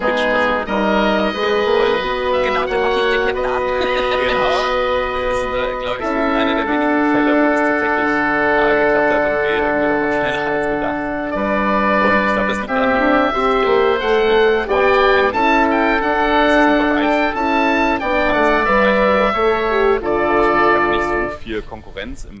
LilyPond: <<
  \new Staff \with { instrumentName = "oboe" } { \time 4/4 \tempo 4 = 90 gis'4 dis''2~ dis''8 e''8 | fis''4 dis''2.~ | dis''4 e''4 fis''2~ | fis''1~ |
fis''4 d''2 e''4~ | e''4 fis''4 g''4 a''8 g''8 | fis''4. g''8 a''4 g''8 fis''8 | e''2 d''2 | }
  \new Staff \with { instrumentName = "oboe" } { \time 4/4 dis'4 ais'4 b'2 | cis''4 b'2.~ | b'4 a'2.~ | a'1~ |
a'4 b'2 g'4 | c''2 d''4 a'4~ | a'2. d''4~ | d''4 cis''4 a'2 | }
  \new Staff \with { instrumentName = "horn" } { \time 4/4 b4 dis'4 gis'4 fis'4~ | fis'1~ | fis'4 e'4 d'2~ | d'1~ |
d'2. c'4 | g'4 a'4 g'4 e'4 | d'2 e'4 d'4 | b'4 a'8 g'8 f'2 | }
  \new Staff \with { instrumentName = "bassoon" } { \time 4/4 gis4 g4 gis8 ais8 b4 | ais4 b2.~ | b4 cis'4 d'2 | d1~ |
d4 g2 c'8 d'8 | c'8 ais8 a4 b4 cis'4 | d'2 cis'4 b8 a8 | g4 a4 d2 | }
>>